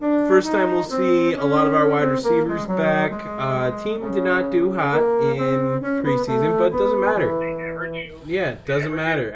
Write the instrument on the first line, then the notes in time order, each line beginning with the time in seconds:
bassoon
0.00 D4
0.43 D#4
0.89 C4
1.35 C#4
1.98 C4
2.23 A#3
2.48 G#3
2.67 F#3
3.09 G#3
4.00 C#3
4.91 A#3
5.36 C4
5.81 C#4
6.03 B3
6.26 A3
6.70 B3
7.15 E3